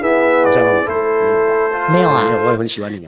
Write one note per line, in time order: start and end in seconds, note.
0.00 0.85 B3
0.00 0.86 E4
0.00 0.84 G#4
0.00 0.44 E5
0.44 0.87 D5
0.84 2.57 A3
0.84 1.71 E4
0.84 2.56 A4
0.84 2.57 C5
1.72 2.57 F4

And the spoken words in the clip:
好像没有吧。没有啊，没有，我也很喜欢你啊。